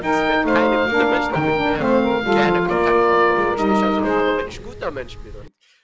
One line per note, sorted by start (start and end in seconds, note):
0.00 0.89 D#4
0.00 0.44 D#4
0.00 0.45 A#4
0.00 0.46 G5
0.44 0.87 A3
0.44 0.90 C5
0.44 1.33 F5
0.87 1.32 A#3
0.87 1.34 D4
0.87 1.80 A#4
1.33 1.79 D#3
1.33 1.56 D#4
1.33 1.78 G5
1.56 1.77 D4
1.77 2.23 A3
1.77 2.21 C4
1.77 2.01 C5
1.77 2.69 F5
2.01 2.23 A#4
2.22 2.44 G3
2.22 3.55 F4
2.22 2.67 A4
2.44 2.66 F3
2.68 3.35 A#3
2.68 4.02 A#4
2.68 3.57 D5
3.36 3.57 G#3
3.55 4.01 G3
3.55 4.44 D#4
3.55 4.01 D#5
4.03 4.48 G#3
4.03 4.48 G#4
4.03 4.47 C5